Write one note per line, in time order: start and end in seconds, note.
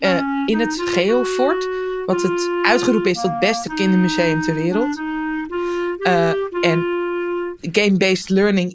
0.00 0.51 C#4
0.51 0.77 D#4
0.77 1.03 F4
1.06 2.09 F#4
2.09 3.13 F4
3.13 3.65 A#3
3.67 4.69 D#4
4.69 4.95 D4
4.95 5.47 D#4
5.49 5.98 F4
5.98 6.50 G4
6.51 7.56 F4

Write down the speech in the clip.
In het Geofort, wat het uitgeroepen is tot beste kindermuseum ter wereld. En game-based learning